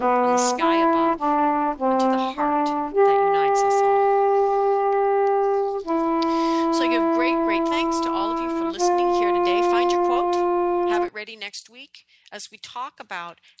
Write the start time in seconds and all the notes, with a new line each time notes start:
0.00 B3
0.57 E4
1.17 D4
1.77 C4
2.34 D4
2.92 G4
5.81 E4
8.74 F4